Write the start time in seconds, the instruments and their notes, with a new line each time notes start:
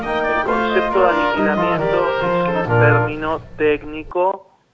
0.00 double bass A#3, trombone D#4, oboe D#5, clarinet G5
0.23 oboe D5
0.46 double bass A3, trombone F4, oboe C5, clarinet F5
0.69 clarinet D#5
0.89 double bass A#3, oboe A#4, clarinet D5
1.09 double bass D4
1.34 double bass G3, trombone D#4, clarinet D#5
1.55 double bass F3, trombone F4, oboe A4
1.76 double bass D#3, trombone G4, oboe A#4, clarinet D5
2.00 clarinet C5
2.21 double bass F3, trombone F4
2.46 oboe A4
2.53 trombone D#4
2.65 double bass A#2, trombone D4, oboe F4, clarinet A#4